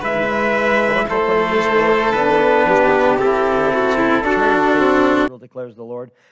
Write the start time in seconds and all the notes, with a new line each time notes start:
0.00 G#3 E4 B4 E5
1.08 A3 A4 C5
2.12 B3 D4 B4
2.67 G4
3.18 C4 E4 A4
3.73 F#4
3.97 E4
4.23 D4 F#4
4.75 C4